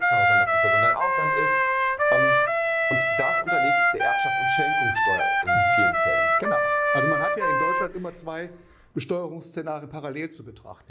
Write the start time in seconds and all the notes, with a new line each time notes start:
0.00 F5
0.46 E5
1.00 C5
1.98 D5
2.46 E5
3.46 F5
3.98 G5
4.95 A5
5.19 G5
5.46 F5
5.93 E5
6.43 D5
7.40 C5